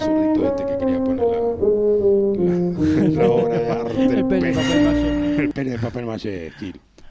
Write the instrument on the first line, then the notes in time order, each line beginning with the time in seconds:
tuba
0.00 D#4
0.42 C#4
0.79 C4
1.18 A#3
1.60 G#3
1.99 G3
2.37 F3
2.77 D#3
3.15 A#3
3.95 C4
4.71 D4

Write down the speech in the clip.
zurdito este que quería poner la, la, la obra de arte. El pene de pe- papel maché. el pene de papel maché, Gil.